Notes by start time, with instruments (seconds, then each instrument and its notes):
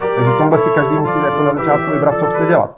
0.00 tuba G3, trombone G4, horn A#4, trumpet D5
0.25 trombone F4
0.51 tuba A3, trombone E4, horn A4, trumpet C#5
0.81 tuba G3
1.03 tuba F3, trombone F4, trumpet D5
1.32 tuba D3
1.56 tuba E3, trombone G4, horn B4, trumpet E5
1.84 horn C#5
2.08 tuba F3, trombone A4, trumpet A4, horn D5
2.33 tuba G3, trumpet B4